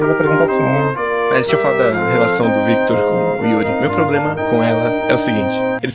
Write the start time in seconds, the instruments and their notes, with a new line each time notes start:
0.00 tuba D#4, trombone G4, horn G4, trumpet A#4
0.24 tuba D4, trombone F4
0.46 tuba C4, trombone D#4, trumpet C5
0.70 horn A4
0.94 tuba A#3, trombone F4, horn A#4, trumpet D5
1.47 tuba G3, trombone G4, trumpet E5
1.90 tuba F3, trombone C4, horn A4, trumpet F5
2.41 tuba C4, trombone D#4, horn C5, trumpet G5
2.91 tuba G#3, trumpet F5
3.39 tuba A#3, trombone D4, horn A#4
3.63 tuba C4, trombone D#4
3.88 tuba D4, trombone F4
4.11 tuba A#3, trombone D4
4.36 trombone D#4, tuba D#4, trumpet G5
4.85 tuba D4
5.00 tuba D#4
5.09 tuba D4
5.33 tuba C4, horn C5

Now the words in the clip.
as apresentações. Mas deixa eu falar da relação do Victor com o Yuri. Meu problema com ela é o seguinte: eles